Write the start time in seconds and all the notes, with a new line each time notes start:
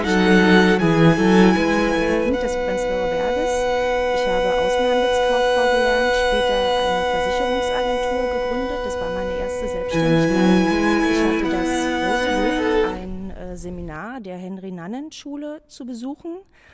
0.00 F#3 D#4 A4 F#5
0.79 E3 E4 G#4 G#5
1.16 F#3 A4
1.56 G#3 B4
1.95 A3
2.29 B3 D#4 F#5
9.90 E3 E4 G#5
10.28 F#3
10.69 G#3
11.02 A3
11.43 B3 F#5
12.20 D#4
12.56 A4